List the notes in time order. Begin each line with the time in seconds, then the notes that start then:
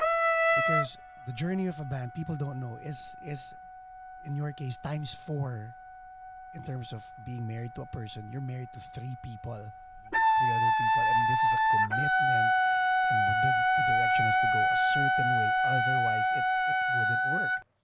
0.00 E5
0.85 F#5
10.13 A5
11.90 F#5